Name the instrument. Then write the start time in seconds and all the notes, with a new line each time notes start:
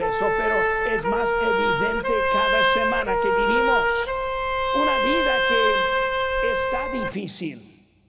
oboe
0.00 A4
1.03 A#4
2.03 C5
3.06 A#4
4.06 C5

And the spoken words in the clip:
eso, pero es más evidente cada semana que vivimos. Una vida que está difícil.